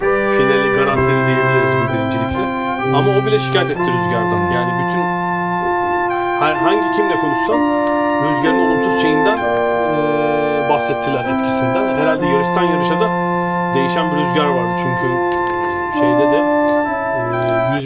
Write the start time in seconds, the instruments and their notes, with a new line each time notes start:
0.00 tuba G3, trombone G4, horn B4, trumpet D5
0.92 tuba C3, trombone E4, horn G4, trumpet C5
1.87 tuba C4, horn C5, trumpet G5
2.33 trombone F4
2.79 tuba C3, trombone G4
3.73 tuba F3, trombone F4, trumpet A5
5.63 tuba F4
6.09 trumpet G5
6.54 tuba E4, trumpet A5
7.48 tuba D4, horn D5, trumpet A#5
8.42 tuba C4, horn A4, trumpet A5
9.36 tuba A#3, horn D5, trumpet G5
11.22 tuba C4, trombone E4, horn C5
12.18 tuba F3, trombone F4, trumpet A5
14.99 tuba F4
15.92 tuba D4, horn D5
16.84 tuba C#4, trombone E4, horn E5
17.32 trumpet G5